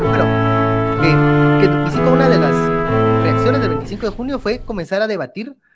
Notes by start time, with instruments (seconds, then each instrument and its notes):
0.00 double bass A2, viola C#4, oboe E4, clarinet A4
0.96 double bass D3, viola D4, oboe F4
1.91 double bass E3, viola B3, oboe E4, clarinet G#4
2.85 double bass A2, viola C4, clarinet A4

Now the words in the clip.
Bueno, que, que 25, una de las reacciones del 25 de junio fue comenzar a debatir